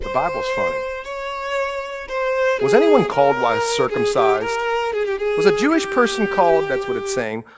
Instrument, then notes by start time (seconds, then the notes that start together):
violin
0.02 C5
1.04 C#5
2.08 C5
2.59 G#4
3.10 A#4
3.89 G#4
4.15 G4
4.41 A#4
4.93 G#4
5.05 G4
5.18 G#4
5.72 G4